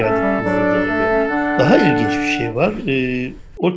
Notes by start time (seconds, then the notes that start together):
0.00 A3 C#4 A4 E5
0.20 G3
0.42 F#3 D4 D5
0.87 A3 E5
1.09 C#4
1.27 D3 D4 F#5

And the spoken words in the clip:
yerde kullanıldığını görmedim. Daha ilginç bir şey var. E, o